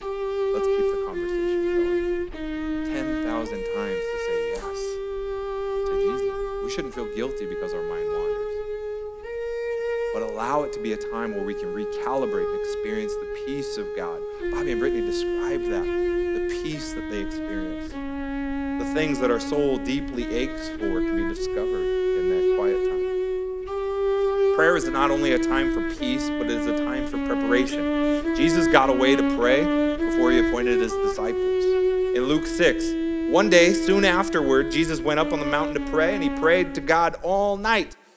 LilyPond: \new Staff \with { instrumentName = "viola" } { \time 4/4 \tempo 4 = 52 g'4 f'4 dis'4 ais'4 | g'2 gis'2 | ais'4 gis'2.~ | gis'8 f'2 dis'4 cis'8~ |
cis'4. dis'8 e'8 fis'4.~ | fis'8 g'4 e'4 d'4 cis'8 | d'8 e'8 cis'8 d'8 e'8 fis'16 g'16 fis'4 | e'2~ e'8 d'8 cis'4 | }